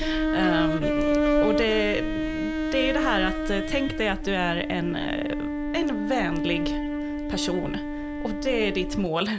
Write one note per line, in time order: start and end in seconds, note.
0.00 0.80 D#4
0.80 1.65 D4
1.68 4.20 D#4
4.20 9.06 D4